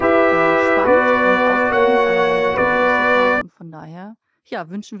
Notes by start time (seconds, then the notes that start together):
0.00 E4 G4 B4 E5
0.83 B3 F#4 D5
1.70 A#3 C#5 F#5
2.54 B3 B4 D5